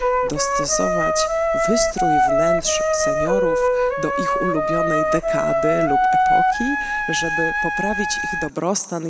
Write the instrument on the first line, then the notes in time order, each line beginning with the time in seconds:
flute
0.00 B4
0.34 C#5
0.68 D#5
1.27 E5
1.95 F#5
2.28 E5
2.64 D#5
3.26 B4
3.90 C#5
4.54 D#5
5.21 E5
5.87 F#5
6.51 G#5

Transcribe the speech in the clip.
dostosować wystrój wnętrz seniorów do ich ulubionej dekady lub epoki, żeby poprawić ich dobrostan